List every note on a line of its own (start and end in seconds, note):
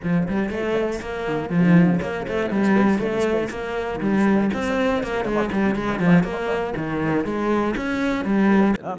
0.02 0.27 F3
0.28 0.50 G3
0.50 1.00 A3
1.00 1.49 A#3
1.49 1.99 F3
2.01 2.26 A#3
2.27 2.50 A3
2.50 2.99 G3
2.99 3.49 A3
3.50 4.00 A#3
4.00 4.50 G3
4.53 5.03 C4
5.03 5.24 A#3
5.24 5.49 G#3
5.52 5.75 G3
5.75 5.99 G#3
5.99 6.23 F3
6.23 6.73 A#3
6.76 7.25 D#3
7.25 7.75 G#3
7.76 8.25 C#4
8.25 8.75 G3